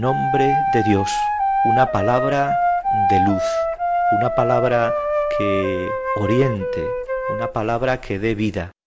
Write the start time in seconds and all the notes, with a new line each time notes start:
0.00 G5
0.94 G#5
1.39 G5
1.86 D#5
2.34 F5
2.83 G5
3.28 E5
3.77 F5
4.24 E5
4.69 D5
5.62 C5
6.58 B4
7.07 C5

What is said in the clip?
nombre de Dios, una palabra de luz, una palabra que oriente, una palabra que dé vida,